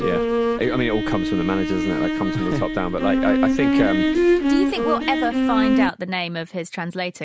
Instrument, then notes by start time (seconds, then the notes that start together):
viola
0.00 A#3
0.60 D#4
2.99 C4
3.57 C#4
3.85 D#4
4.14 F4
4.40 C#4
4.76 A#3
5.00 D#4
5.32 C4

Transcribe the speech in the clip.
Yeah. I I mean, it all comes from the managers, doesn't it? That comes from the top down. But like, I, I think um, Do you think we'll ever find out the name of his translator?